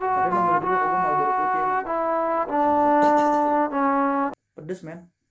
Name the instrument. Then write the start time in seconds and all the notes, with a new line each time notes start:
trombone
0.00 F#4
0.30 F4
0.62 F#4
1.86 E4
2.48 D4
3.70 C#4